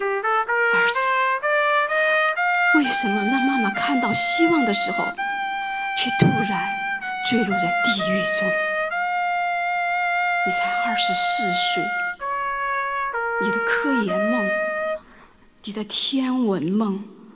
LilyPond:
\new Staff \with { instrumentName = "trumpet" } { \time 4/4 \tempo 4 = 128 g'8 a'8 ais'4 c''4 d''4 | dis''4 f''4 g''2 | f''2. g''4~ | g''2. fis''4 |
f''4 dis''2 f''4~ | f''1~ | f''2 cis''2 | ais'2 dis''2 | }